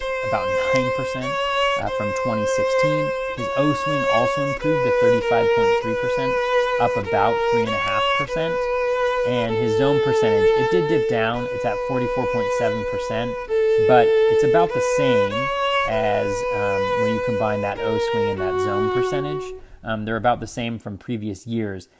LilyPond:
\new Staff \with { instrumentName = "violin" } { \time 4/4 \tempo 4 = 98 c''2 cis''4 c''4~ | c''4. cis''2 b'8~ | b'8 ais'4 b'2 ais'8~ | ais'8 cis''4 b'2 a'8~ |
a'2~ a'8 b'4.~ | b'2 a'2 | b'4 cis''4 b'2~ | b'4 ais'4 fis'2 | }